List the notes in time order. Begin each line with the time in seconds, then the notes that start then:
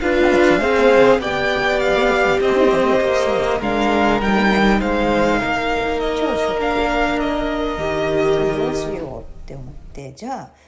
0.00 D4 F4 B4 F5
0.59 C4 G#4 C5
1.19 B3 G4 D5 G5
1.79 F5
2.40 C4 C5 D#5
3.00 A#3
3.58 G#3 D4 A#4 F5
4.20 G3 D#4 G5
4.79 G#3 C5 F5
5.38 A#3 A#4
5.99 D#5
6.58 D4 F5
7.19 D#5
7.78 D#3 G4